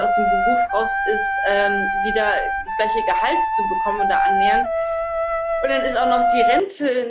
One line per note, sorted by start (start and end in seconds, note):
0.00 0.66 F5
0.67 2.65 G5
2.66 3.97 A5
3.97 4.63 G5
4.63 5.95 E5
5.98 6.60 F5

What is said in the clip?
aus dem Beruf raus ist, ähm, wieder das gleiche Gehalt zu bekommen oder annähernd. Und dann ist auch noch die Rente